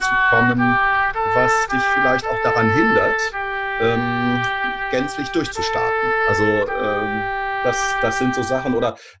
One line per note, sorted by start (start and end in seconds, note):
0.00 0.55 F#4
0.58 1.13 G4
1.14 1.68 A4
1.68 2.22 G4
2.22 3.32 A4
3.32 5.54 G4
5.55 6.66 A4
6.67 8.89 G4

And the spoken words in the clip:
zu kommen, was dich vielleicht auch daran hindert, ähm, gänzlich durchzustarten. Also ähm, das, das sind so Sachen oder